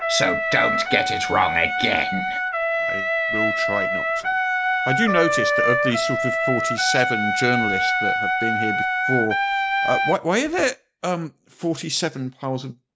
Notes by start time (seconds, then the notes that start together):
0.00 E5
0.85 F#5
2.52 E5
4.24 F#5
5.06 D5
5.93 E5
6.77 F#5
9.30 G5